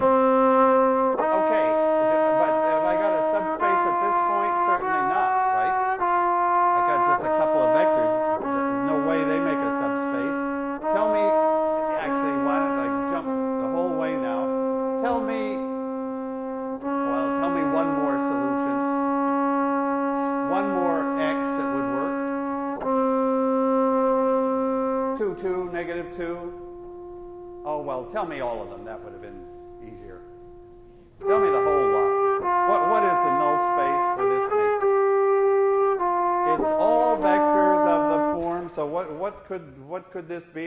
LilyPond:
\new Staff \with { instrumentName = "trombone" } { \time 4/4 \tempo 4 = 50 c'4 dis'2 f'4 | fis'4 f'4 dis'4 cis'4~ | cis'4 dis'4 cis'4 c'4~ | c'2 cis'2~ |
cis'2. c'4~ | c'4 f'2.~ | f'2 g'4 f'4~ | f'8 g'16 gis'16 g'4 f'8 dis'8 d'4 | }